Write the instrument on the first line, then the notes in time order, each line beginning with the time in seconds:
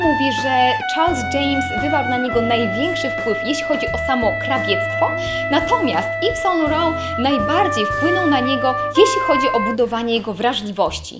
trumpet
0.00 A5
0.81 F#5
2.28 E5
7.29 D5
8.95 C5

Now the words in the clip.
mówi, że Charles James wywarł na niego największy wpływ, jeśli chodzi o samo krawiectwo. Natomiast Yves Saint Laurent najbardziej wpłynął na niego, jeśli chodzi o budowanie jego wrażliwości